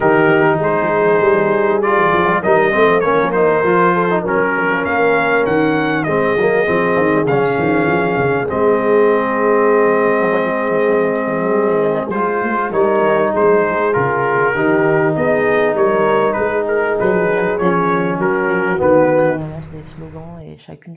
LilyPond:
<<
  \new Staff \with { instrumentName = "trumpet" } { \time 4/4 \tempo 4 = 99 ais'4 c''2 d''4 | dis''4 cis''8 c''4. ais'4 | f''4 fis''4 dis''2 | f''2 dis''2~ |
dis''1 | c''4 cis''4 c''4 ais'4~ | ais'4 dis''4 cis''4 b'8 ais'8 | b'4 cis''4 ais'4 b'4 | }
  \new Staff \with { instrumentName = "horn" } { \time 4/4 g'4 gis'2. | ais'8 c''8 ais'4. a'8 ais'4~ | ais'2 gis'2~ | gis'1~ |
gis'1~ | gis'4 ais'4 gis'2 | g'4 gis'4 ais'4 gis'4~ | gis'2 fis'2 | }
  \new Staff \with { instrumentName = "trombone" } { \time 4/4 dis'2. f'4 | dis'8 c'8 cis'8 dis'8 f'8. dis'16 cis'4~ | cis'2 c'8 ais8 c'4 | cis'2 c'2~ |
c'1 | f'4 dis'2 f'4 | dis'1~ | dis'4 cis'2 b4 | }
  \new Staff \with { instrumentName = "tuba" } { \time 4/4 dis4 gis4 g4. f8 | g8 a8 ais4 f4 fis4 | ais4 dis4 gis8 fis8 f8 dis8 | cis8 dis8 f8 cis8 gis2~ |
gis1~ | gis4 g4 gis4 cis4 | dis4 b4 g4 gis4 | fis4 f4 fis4 dis4 | }
>>